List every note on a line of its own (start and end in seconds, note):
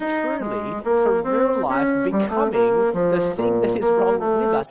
0.00 0.40 D#4
0.40 0.82 G#3
0.84 1.23 A#3
1.23 1.65 C4
1.68 2.10 C#4
2.11 2.29 G3
2.29 2.50 A3
2.53 2.93 A#3
2.93 3.35 F3
3.36 3.78 A#2
3.81 4.19 A#3
4.19 4.61 A3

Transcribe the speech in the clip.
truly, for real life, becoming the thing that is wrong with us.